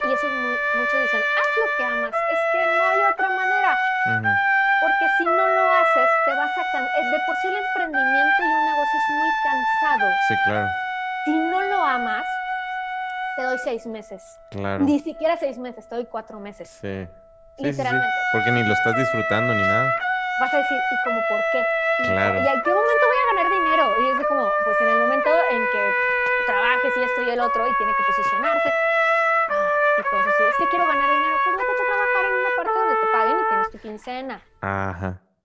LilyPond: \new Staff \with { instrumentName = "trumpet" } { \time 4/4 \tempo 4 = 57 d''2 e''4 fis''4 | g''4 e''4 fis''4. g''8 | a''4. g''8 fis''2~ | fis''4 e''2.~ |
e''4 fis''4 e''4 fis''4 | e''4. d''8 cis''4 d''4 | b'2 cis''4 e''4 | d''8 cis''16 d''16 cis''4 b'4 a'4 | }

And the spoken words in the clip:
Y eso es muy, muchos dicen, haz lo que amas. Es que no hay otra manera. Porque si no lo haces, te vas a... Eh, de por sí el emprendimiento y un negocio es muy cansado. Sí, claro. Si no lo amas, te doy seis meses. Claro. Ni siquiera seis meses, te doy cuatro meses. Sí. Literalmente. porque ni lo estás disfrutando ni nada. Vas a decir, ¿y cómo por qué? Y, en qué momento voy a ganar dinero? Y es de como, pues en el momento en que trabajes y esto y el otro y tiene que posicionarse. Ah, y todos así, es que quiero ganar dinero, pues vete a trabajar en una parte donde te paguen y tienes tu quincena. Ajá,